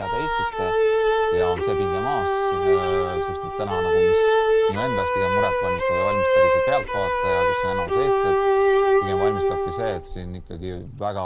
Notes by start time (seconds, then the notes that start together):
0.00 A#4
0.52 A4
1.58 G4
3.68 A4
4.75 B4
5.78 C5
6.87 B4
7.87 G4